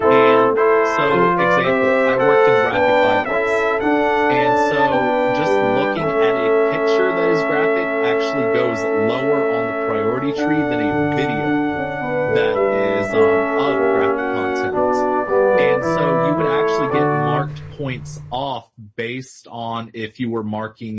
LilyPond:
<<
  \new Staff \with { instrumentName = "trumpet" } { \time 4/4 \tempo 4 = 110 a'4 c''4. d''8 e''4 | fis''4 g''4 e''4 fis''4 | a''4 g''2 e''4~ | e''1~ |
e''2. fis''4~ | fis''2. e''4~ | e''2 fis''4 d''4~ | d''2 cis''4 d''4 | }
  \new Staff \with { instrumentName = "horn" } { \time 4/4 e'4 a'4. b'8 c''4~ | c''4 b'4 a'2~ | a'4 b'2 a'4~ | a'1~ |
a'1~ | a'2 b'2 | a'4 g'4 fis'2 | g'8 a'8 b'4 a'2 | }
  \new Staff \with { instrumentName = "trombone" } { \time 4/4 c'4 e'4 f'4 g'4 | a'4 d'4 e'4 d'4~ | d'2. cis'4~ | cis'1~ |
cis'2. d'4~ | d'1 | cis'2. d'4 | b4 e'2 fis'4 | }
  \new Staff \with { instrumentName = "tuba" } { \time 4/4 a2 f4 c'4 | a4 b4 cis'4 d'4 | cis'4 b4 g4 a4~ | a1~ |
a2. d'4 | d4 d'8 cis'8 b8 a8 g4 | a4~ a16 ais4.~ ais16 b4 | g8 fis8 e4 a4 d4 | }
>>